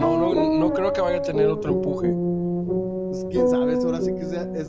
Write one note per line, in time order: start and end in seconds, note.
0.00 0.33 E4
0.36 0.67 D#4
0.67 1.33 C#4
1.33 1.66 G#3
1.68 2.00 F#3
2.00 2.67 F3
2.68 3.34 F#3
3.35 3.99 B3
3.99 4.65 F#3